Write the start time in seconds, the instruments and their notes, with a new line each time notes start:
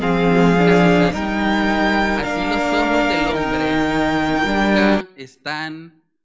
0.00 cello F3, viola C4, violin G#4 F5
0.58 viola D4
1.12 cello G3, viola D#4, violin A#4 G5
2.22 cello A#3, viola D4, violin F5
3.32 cello D#3, viola D#4, violin G5
4.44 cello G3, viola D4